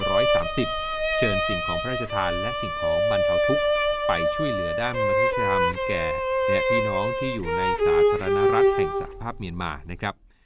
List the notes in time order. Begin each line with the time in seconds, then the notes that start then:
0.00 D5
0.41 D#5
2.09 D5
4.93 C5
5.32 B4
5.75 C5
7.44 A#4
7.79 G#4
8.24 G4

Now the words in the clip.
430 เชิญสิ่งของพระราชทานและสิ่งของบรรเทาทุกข์ ไปช่วยเหลือด้านมนุษยธรรมแก่เนี่ยพี่น้องที่อยู่ในสาธารณรัฐแห่งสหภาพเมียนมานะครับ